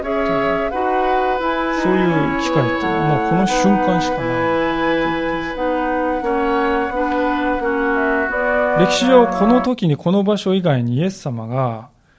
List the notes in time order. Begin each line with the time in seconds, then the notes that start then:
0.00 C#4 G#4 C#5 E5
0.70 D#4 F#4 B4 F#5
1.38 E4 G#5
1.76 D#4
2.07 C#4 C#5
2.42 B3
2.80 A3 F#5
3.46 B3 D#4 B4
4.16 E3 E4 G#5
5.54 B3 D#4 F#5
6.21 A#3 C#4 C#5
6.89 B3 D4
6.95 B4
7.59 A#3 C#4 F#4
7.95 E5
8.27 B3 D5
8.98 F#3 A#3 C#5
9.32 E4